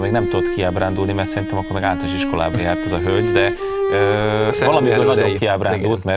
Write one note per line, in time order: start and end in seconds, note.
0.00 0.60 F4
0.62 1.79 D#4
1.79 2.39 C#4
2.39 2.96 D#4
2.96 3.56 F4
3.57 4.16 G4
4.16 5.36 G#4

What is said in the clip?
még nem tudott kiábrándulni, mert szerintem akkor meg általános iskolába járt ez a hölgy, de ö, valamiből nagyon kiábrándult, igen.